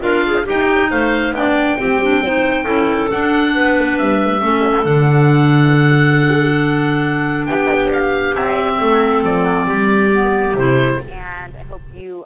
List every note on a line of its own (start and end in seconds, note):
0.00 0.45 D4
0.00 0.44 F4
0.00 0.24 A#4
0.00 0.45 F5
0.26 0.44 G#4
0.44 0.91 D#4
0.44 1.35 D#4
0.44 0.88 G4
0.44 0.91 G5
0.90 1.31 A3
0.90 1.34 C5
0.90 1.34 F5
1.31 1.75 B3
1.31 1.78 D4
1.31 1.78 D5
1.31 3.10 G5
1.78 2.00 C4
1.78 2.65 C4
1.78 2.21 G4
2.02 2.24 D4
2.21 2.65 D#4
2.21 2.64 C5
2.64 3.09 C#4
2.64 3.08 E4
2.64 3.51 A4
3.11 4.40 D4
3.11 3.56 D4
3.11 3.98 F#5
3.54 3.99 B3
3.54 4.41 B4
3.98 4.41 G3
3.98 4.85 E5
4.40 4.84 A3
4.40 4.83 C#4
4.40 7.48 A4
4.84 7.46 D3
4.84 8.34 D4
4.84 7.46 F#5
7.46 8.34 B3
7.46 8.79 G4
7.46 7.90 G5
7.92 8.35 F5
8.34 10.10 C4
8.34 8.79 C4
8.34 9.23 E5
8.79 9.23 A3
8.79 9.66 A4
9.23 9.67 F3
9.23 10.56 D5
9.66 10.53 G3
9.66 10.98 G4
10.11 10.55 B3
10.53 10.97 C3
10.53 11.00 E4
10.53 11.01 C5